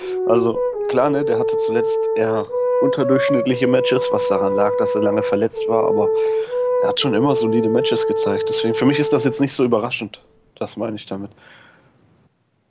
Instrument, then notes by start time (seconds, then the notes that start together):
horn
0.00 F#4
0.52 B4
0.73 G#4
1.00 A4
2.48 B4
2.98 C#5
3.50 B4
5.53 A4
6.48 B4
6.99 A4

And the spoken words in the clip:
Also klar, ne, der hatte zuletzt eher unterdurchschnittliche Matches, was daran lag, dass er lange verletzt war, aber er hat schon immer solide Matches gezeigt. Deswegen, für mich ist das jetzt nicht so überraschend. Das meine ich damit.